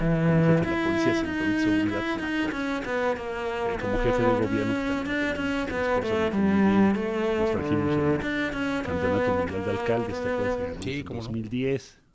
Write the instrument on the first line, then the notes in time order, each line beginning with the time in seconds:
cello
0.00 E3
0.63 E4
1.24 D#4
1.89 E4
2.19 D#4
2.51 C#4
2.85 B3
3.16 A#3
3.80 B3
4.43 C#4
5.05 D4
5.36 C#4
5.70 B3
6.02 A3
6.32 G3
6.95 A3
7.57 D3
8.22 D4
8.52 C#4
8.84 B3
9.49 A#3
10.09 B3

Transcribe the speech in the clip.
como jefe de la policía, si me preguntas seguridad, pues me acuerdo. Eh, como jefe de gobierno, pues también aprendí muchísimas cosas, me fue muy bien. Nos trajimos el Campeonato Mundial de Alcaldes, ¿te acuerdas que ganamos Sí, en cómo no. 2010?